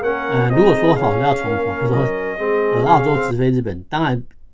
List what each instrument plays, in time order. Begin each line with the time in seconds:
0.00 tuba A#3, trombone C#4, horn A#4, trumpet F#5
0.49 tuba C4, trombone D#4, horn G#4, trumpet D#5
0.96 tuba C#4, trombone C#4, trumpet F5
1.43 tuba A#3, horn A#4
1.91 tuba F#3, trumpet D#5
2.38 tuba G#3, trombone C4, horn G#4
2.86 tuba C#3, trombone C#4, trumpet F5
3.13 trombone C4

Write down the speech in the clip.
呃如果说好要从比如说呃澳洲直飞日本，当然。